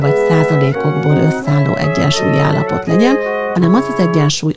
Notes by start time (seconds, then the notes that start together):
0.00 G#3 B3 G#4 E5
0.71 A#3 C#4 F#4 F#5
1.08 C4 D#4
1.41 C#4 E4 C#5 E5
1.82 G#4
2.12 F#3 A4 D#5
2.52 E5
2.67 F#5
2.86 G#3 G#4 C5 D#5
3.24 F#4
3.57 C#3 E4 G#4 C#5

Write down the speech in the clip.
vagy százalékokból összeálló egyensúlyi állapot legyen, hanem az az egyensúly,